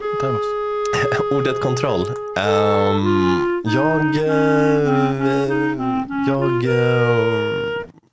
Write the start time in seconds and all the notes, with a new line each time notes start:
0.00 G#4
2.42 A4
3.02 F4
3.62 D#4
4.24 C#4
4.82 C4
5.16 C#4
5.46 D#4
5.75 C4
6.06 C#4
6.38 F4
6.64 A#4